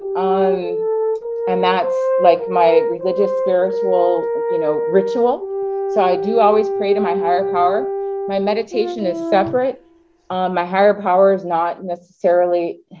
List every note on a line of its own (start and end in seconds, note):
0.00 0.60 G4
0.61 1.21 A4
1.21 1.80 A#4
1.80 2.38 C5
2.38 2.98 A#4
2.99 3.58 C5
3.58 5.37 A#4
5.37 8.67 G4
8.71 8.97 F4
8.97 9.57 E4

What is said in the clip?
Um, and that's like my religious spiritual, you know, ritual. So I do always pray to my higher power. My meditation is separate um, my higher power is not necessarily,